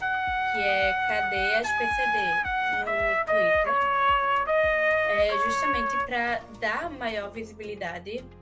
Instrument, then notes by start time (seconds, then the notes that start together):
trumpet
0.00 F#5
1.63 G#5
2.44 F#5
2.86 E5
3.27 D#5
3.65 C#5
4.46 D#5
5.29 C#5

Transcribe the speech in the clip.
que é Cadê PCD no Twitter é justamente para dar maior visibilidade